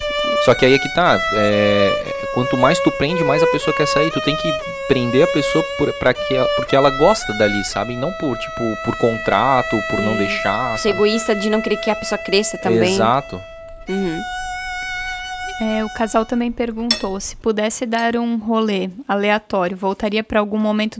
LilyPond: \new Staff \with { instrumentName = "violin" } { \time 4/4 \tempo 4 = 117 d''4 fis''4 e''4 d''4 | cis''2 b'4 cis''4 | dis''4 cis''2. | d''4 e''4 fis''4 e''4~ |
e''1~ | e''1~ | e''2. fis''4~ | fis''1 | }